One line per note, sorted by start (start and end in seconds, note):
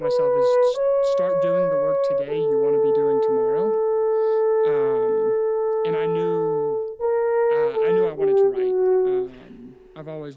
0.00 0.74 B4
0.74 2.26 C#5
2.28 6.99 A4
6.99 7.73 A#4
7.73 8.11 A4
8.17 8.53 G4
8.53 9.29 F#4